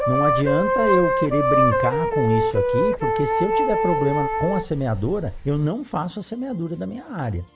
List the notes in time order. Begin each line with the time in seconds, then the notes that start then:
0.00 D5
0.44 C5
1.30 D5
1.71 C5
1.90 A#4
2.10 A4
2.53 B4
3.00 A4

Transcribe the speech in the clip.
Não adianta eu querer brincar com isso aqui, porque se eu tiver problema com a semeadora, eu não faço a semeadura da minha área.